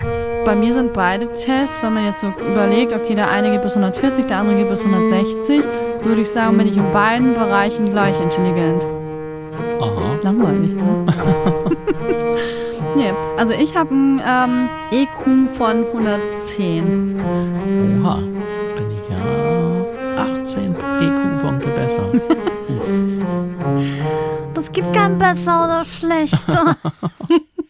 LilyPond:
\new Staff \with { instrumentName = "double bass" } { \time 4/4 \tempo 4 = 75 ais2 dis'4 ais4 | b4 c'8 ais8 a4 ais8 gis8 | g8 dis8 ais4 dis2 | ais8 gis8 g8 f8 dis4 ais4 |
dis2 dis'4 c'8 ais8 | gis4 g8 f8 g4 gis4 | ais4 c'4 cis'4 ais4 | gis8 g8 f8 cis8 dis4 f4 | }